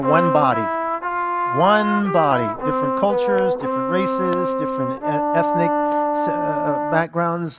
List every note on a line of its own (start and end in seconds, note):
0.02 0.51 C4
0.51 1.02 E4
1.02 2.04 F4
2.05 2.30 G4
2.30 2.56 E4
2.59 3.07 C4
3.07 3.59 B3
3.61 5.00 C4
5.00 7.03 D4